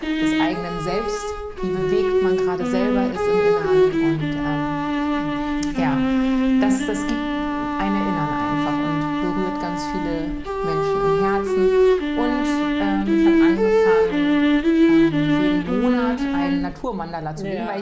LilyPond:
\new Staff \with { instrumentName = "viola" } { \time 4/4 \tempo 4 = 115 dis'4 gis'2 fis'4~ | fis'4 b4 gis'4 fis'8 e'8 | d'2. c'4~ | c'4 d'2.~ |
d'1 | g'2 fis'4 d'4~ | d'4 e'4 a'4 d'4 | e'4 d'4 b4 cis'4 | }